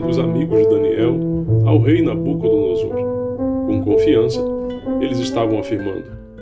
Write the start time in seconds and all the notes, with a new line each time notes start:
0.00 E3
0.50 A3
0.97 E3
1.46 A2
1.94 E3
2.41 A3
2.90 B3
3.37 C4
3.88 A3
4.33 B3
4.85 C4
5.30 C#4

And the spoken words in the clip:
dos amigos de Daniel ao rei Nabucodonosor. Com confiança, eles estavam afirmando: